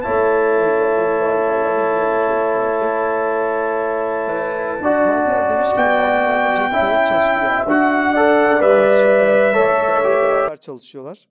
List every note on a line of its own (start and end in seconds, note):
0.00 4.79 E4
0.00 4.80 C#5
0.00 5.71 A5
0.07 4.80 A3
4.80 5.24 D4
4.80 6.72 F#4
4.80 6.72 D5
5.24 5.72 C#4
5.76 6.71 B3
5.76 7.66 G5
6.71 7.65 C#4
6.71 7.67 E4
6.71 8.12 E5
7.65 8.60 D4
7.65 8.16 F#4
7.65 8.61 F#5
8.12 8.60 A4
8.12 9.53 D5
8.60 9.56 G3
8.60 9.53 B4
8.60 10.48 E5
9.53 10.48 A3
9.53 10.01 A4
9.53 10.48 C#5
10.03 10.48 G4